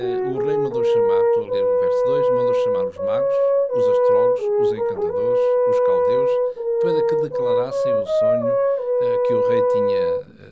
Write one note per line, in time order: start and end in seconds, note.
0.00 0.34 F#4
0.34 0.70 G#4
0.71 1.44 A#4
1.47 2.93 B4
2.96 3.69 C#5
3.69 4.38 B4
4.38 4.75 G#4
4.77 4.95 A#4
4.96 5.09 G#4
5.09 6.55 B4
6.56 7.29 A#4
7.30 7.67 B4
7.68 8.05 C#5
8.06 8.41 D#5
8.41 8.77 C#5
8.77 10.23 B4